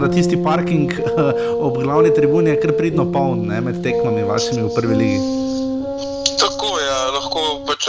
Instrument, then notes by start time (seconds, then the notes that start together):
tuba
0.00 F3
0.96 A#3
1.91 A3
2.92 F3
3.86 A#3
4.85 C4
5.79 C#4